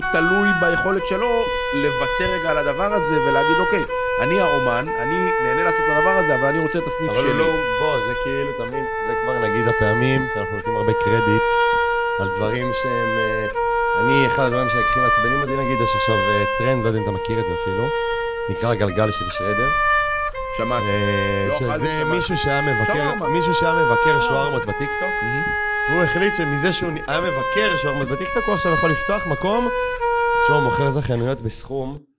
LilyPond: \new Staff \with { instrumentName = "oboe" } { \time 4/4 \tempo 4 = 62 fis'4 b'2 ais'4 | b'4 a'2 b'4~ | b'4 a'2 ais'4~ | ais'4 c''4 ais'4 d''4 |
c''4. ais'2 dis''8 | d''4 c''4. ais'8 gis'4 | ais'4. gis'2~ gis'8 | c''4 cis''4. b'8 ais'4 | }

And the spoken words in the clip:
תלוי ביכולת שלו לוותר רגע על הדבר הזה ולהגיד אוקיי אני האומן אני נהנה לעשות את הדבר הזה אבל אני רוצה את הסניף אבל שלי. הוא לא, בוא, זה כאילו, מבין, זה כבר נגיד הפעמים שאנחנו נותנים הרבה קרדיט על דברים שהם, אה, אני, אחד הדברים שהכי מעצבנים אותי נגיד, יש עכשיו אה, טרנד, לא יודע אם אתה מכיר את זה אפילו, נקרא גלגל של שרדר. שמעתי. אה, לא שזה שמעתי. מישהו שהיה מבקר, שווארמה. מישהו שהיה מבקר. שווארמות בטיקטוק, מהמם. והוא החליט שמזה שהוא היה מבקר שווארמות בטיקטוק, הוא עכשיו יכול לפתוח מקום, תשמע, הוא מוכר זכיינויות בסכום,